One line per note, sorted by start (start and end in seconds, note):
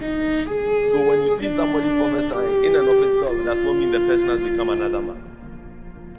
0.00 0.46 D#4
0.46 1.39 G#4
1.40 2.33 D4
2.33 3.26 G4
3.27 5.15 F4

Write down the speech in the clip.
So when you see somebody prophesying in and of itself, it does not mean the person has become another man.